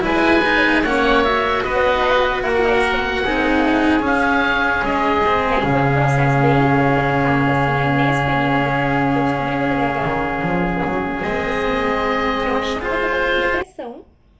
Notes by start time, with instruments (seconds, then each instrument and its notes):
0.00 double bass G#3, cello E4, oboe B4 G#5
0.44 cello D#4
0.83 double bass A#3, cello C#4, oboe C#5 F#5
1.24 cello F#4, oboe E5
1.64 double bass B3, oboe B4 D#5
2.41 double bass A#3, oboe A#4 F#5
3.24 double bass C4, cello D#4, oboe G#4
4.00 cello C#4, double bass C#4, oboe F5
4.82 double bass G#3, oboe D#5
5.25 cello C4
5.63 double bass C#3, cello C#4, oboe F5
10.04 double bass D#3
10.42 double bass F3
10.85 double bass F#3
11.22 double bass G#3, cello C4, oboe D#5
12.81 cello F4, oboe C5